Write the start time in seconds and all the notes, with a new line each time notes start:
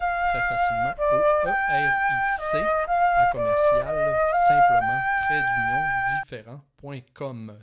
0.00 F5
0.97 D5
1.45 G5
2.38 D#5
2.87 F5
3.36 D5
3.85 D#5
4.32 F5
4.80 G5